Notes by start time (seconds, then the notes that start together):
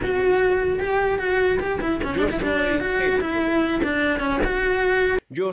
0.02 F#4
0.79 G4
1.19 F#4
1.59 G4
1.81 E4
2.03 C#4
2.17 D4
2.31 E4
2.42 D4
2.80 F#4
3.21 E4
3.83 D4
4.19 C#4
4.44 F#4